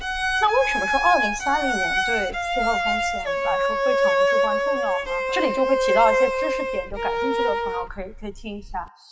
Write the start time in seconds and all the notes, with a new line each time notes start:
0.00 F#5
0.48 G#5
1.39 F#5
2.33 F5
3.25 C#5
5.05 C5
6.95 A#4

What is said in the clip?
那为什么说二零三零年对气候风险来说非常至关重要呢？这里就会提到一些知识点，就感兴趣的朋友可以可以听一下。